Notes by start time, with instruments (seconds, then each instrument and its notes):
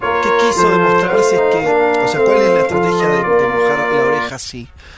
0.00 tuba A#3, trombone F4, horn A#4, trumpet C#5
0.55 tuba F3, horn A4, trumpet C5
1.06 tuba A3, horn C5, trumpet F5
1.36 trombone D#4
1.60 tuba A#3, trombone D4, horn A#4
2.15 tuba A3, trombone C4, horn C5
2.69 tuba F3, trombone F4, horn A4
2.98 trumpet D#5
3.23 tuba A#3, horn A#4, trumpet D5